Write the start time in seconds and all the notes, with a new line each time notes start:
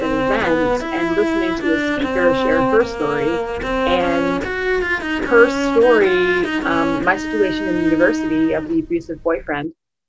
0.00 C4
0.42 B3
0.80 E4
1.61 D4
2.02 C4
2.80 A#3
3.62 C4
4.00 C#4
4.44 F#4
4.82 F4
5.01 D#4
5.25 C#4
5.82 D#4
6.04 F4
6.44 D#4
6.62 C#4
7.03 D#4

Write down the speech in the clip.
an event and listening to a speaker share her story. And her story, um, my situation in university of the abusive boyfriend,